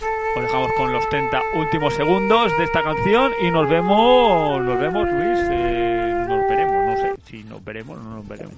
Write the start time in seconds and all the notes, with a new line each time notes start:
0.01 A4
1.79 A#4
3.59 G#4
4.48 F#4
4.93 F4
6.26 G4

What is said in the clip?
Os dejamos con los 30 últimos segundos de esta canción y nos vemos, nos vemos, Luis, eh, nos veremos, no sé si nos veremos o no nos veremos.